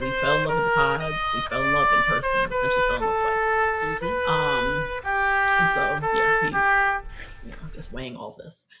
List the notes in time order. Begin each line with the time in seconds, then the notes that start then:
0.00 C5
0.48 A#4
0.99 D#5
1.50 D5
2.22 C5
2.50 B4
3.00 A4
4.00 B4
5.03 G4
6.01 A4
6.52 G4